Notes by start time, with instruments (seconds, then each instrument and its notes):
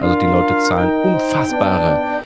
0.00 tuba D4, trombone F4, horn A#4, trumpet F5
0.74 trombone D#4, tuba D#4, trumpet G5
1.11 horn C5
1.48 tuba B3, trombone D4, horn D5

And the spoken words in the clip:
Also die Leute zahlen unfassbare